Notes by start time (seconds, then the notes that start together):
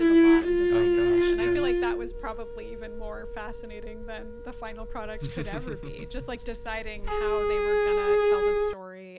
0.00 E4
0.43 F4
2.07 A#4
7.07 G#4